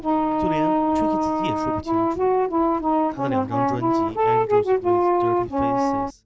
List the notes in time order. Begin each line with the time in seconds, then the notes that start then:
0.00 D#4
1.83 E4
2.15 F#4
2.48 E4
2.80 D#4
3.13 C#4
3.28 C4
3.47 C#4
3.78 E4
4.14 A4
4.46 G#4
4.62 F#4
4.79 F4
5.47 C#4